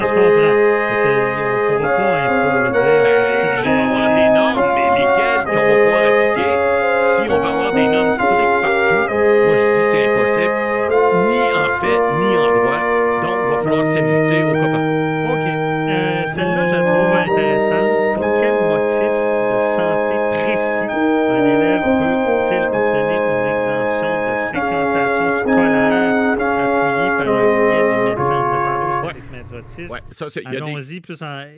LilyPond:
<<
  \new Staff \with { instrumentName = "trumpet" } { \time 4/4 \tempo 4 = 66 dis''2 f''4 fis''4 | gis''4 f''4 dis''4 f''4 | fis''4 f''4 dis''2 | f''4 d''2 dis''4 |
g''2 gis''4 ais''4 | gis''2. g''4~ | g''4 gis''2 f''4 | gis''8 fis''8 f''4 dis''4 cis''4 | }
  \new Staff \with { instrumentName = "horn" } { \time 4/4 c''2 cis''2 | dis''4 cis''4 c''4 cis''8 c''8 | ais'4 gis'8 ais'8 c''2~ | c''4 ais'2.~ |
ais'2 cis''16 c''8. ais'4 | c''2. ais'4 | c''2. gis'4~ | gis'1 | }
  \new Staff \with { instrumentName = "trombone" } { \time 4/4 gis'2. ais'4 | dis'4 f'8 fis'8 gis'2 | cis'8 dis'8 f'8 g'8 gis'2 | f'2. dis'4~ |
dis'2~ dis'8 d'8 dis'4~ | dis'1~ | dis'2. cis'4 | dis'4 cis'4 c'4 f'4 | }
  \new Staff \with { instrumentName = "tuba" } { \time 4/4 gis2 cis'8 c'8 ais4 | c'4 cis'4 gis4 cis'4 | ais8 c'8 cis'4 gis2 | a4 ais2 dis4~ |
dis2 f4 g4 | gis2. dis'8 d'8 | c'8 ais8 gis2 cis'4 | c'4 cis'4 gis4 cis4 | }
>>